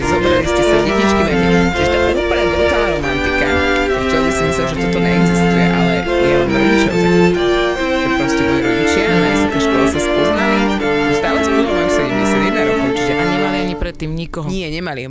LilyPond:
<<
  \new Staff \with { instrumentName = "violin" } { \time 4/4 \tempo 4 = 139 ais'8 c''8 d''4 e''4 f''4~ | f''4 d''2 g''4 | f''4 e''2 f''4~ | f''2. g''4 |
a''4 g''2. | f''2 e''4 d''4 | e''8 f''16 g''16 f''4 e''4 d''4 | e''2 f''2 | }
  \new Staff \with { instrumentName = "violin" } { \time 4/4 f'4 ais'2 a'4 | c''4 ais'2 g'4~ | g'2. a'4~ | a'2 c''4 ais'4 |
a'4 d''4 c''4 ais'4 | a'2~ a'8 g'8 f'4 | ais'4 a'4. g'8 f'4 | ais'4 a'2. | }
  \new Staff \with { instrumentName = "viola" } { \time 4/4 d'8 dis'8 f'4 g'4 c'4 | f'2. d'4~ | d'4 c'2.~ | c'2 f'4 e'4 |
f'2 e'2~ | e'4 d'4 cis'4 d'4~ | d'2 cis'4 d'4~ | d'4. cis'8 d'2 | }
  \new Staff \with { instrumentName = "cello" } { \time 4/4 ais,4 ais8 a8 g4 f4 | a4 ais2 b4~ | b4 c'4 c4 f4~ | f2 a4 g4 |
f4 ais4 c'4 cis'4 | d'4 f8 g8 a4 ais8 a8 | g4 d4 a4 ais8 a8 | g4 a4 d2 | }
>>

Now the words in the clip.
zobrali ste sa, detičky máte, čiže tá úplne brutálna romantika, tak človek by si myslel, že toto neexistuje, ale ja mám rodičov takýchto že proste moji rodičia na vysokej škole sa spoznali, sú stále spolu majú 71 rokov, čiže... A nemali ani predtým nikoho? Nie, nemali,